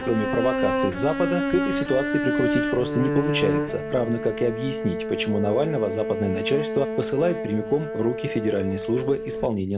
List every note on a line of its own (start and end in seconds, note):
0.00 0.92 C4
0.93 1.85 C#4
1.85 2.77 D4
2.79 3.67 D3
3.67 9.44 A3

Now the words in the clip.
кроме провокации Запада, к этой ситуации прикрутить просто не получается, равно как и объяснить, почему Навального западное начальство посылает прямиком в руки Федеральной службы исполнения